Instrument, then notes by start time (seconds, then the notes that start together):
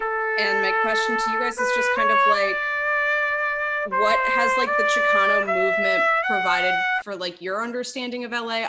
trumpet
0.00 A4
1.57 B4
1.96 C#5
2.34 D5
3.91 C5
4.66 D5
5.47 E5
6.23 F#5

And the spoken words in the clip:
And my question to you guys is just kind of like what has like the Chicano movement provided for like your understanding of LA?